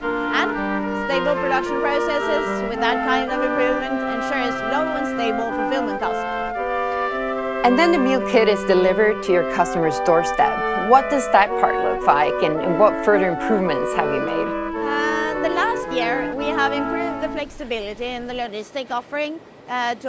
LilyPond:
<<
  \new Staff \with { instrumentName = "flute" } { \time 4/4 \tempo 4 = 110 ais'2 c''4 d''4 | e''4 f''4 d''4 e''4~ | e''4. f''8 g''8 f''16 g''16 f''4~ | f''4 e''4 d''2~ |
d''4 e''8 fis''8 g''4 fis''4 | e''4 fis''4 d''4 e''4 | fis''4 d''2 cis''4 | b'2 a'2 | }
  \new Staff \with { instrumentName = "oboe" } { \time 4/4 f'4 g'8 ais'4 a'8 ais'4~ | ais'4 a'4 g'2~ | g'2. c''4 | d''4. c''4. b'4~ |
b'4 c''4 d''2~ | d''4 cis''4 b'4 a'4~ | a'4 b'2 a'4~ | a'4 gis'4 e'2 | }
  \new Staff \with { instrumentName = "clarinet" } { \time 4/4 d'2 f'2 | g'4 c'4 d'4 c'4~ | c'2 d'4 a'4 | g'1~ |
g'2. a'4 | b'4 fis'2 e'4 | d'8 e'8 fis'4 e'2 | fis'4 e'8 d'8 cis'2 | }
  \new Staff \with { instrumentName = "bassoon" } { \time 4/4 ais8 a8 g4 f4 ais4 | a8 g8 a4 b4 c'4 | c4 c'4 b4 a4 | b4 c'4 g2~ |
g4 c'4 b4 a4 | gis4 ais4 b4 cis'4 | d'8 cis'8 b8 a8 gis4 a4 | d4 e4 a,2 | }
>>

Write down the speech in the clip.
And stable production processes with that kind of improvement ensures low and stable fulfillment costs. And then the meal kit is delivered to your customer's doorstep. What does that part look like, and, and what further improvements have you made? Uh, the last year, we have improved the flexibility in the logistic offering uh, to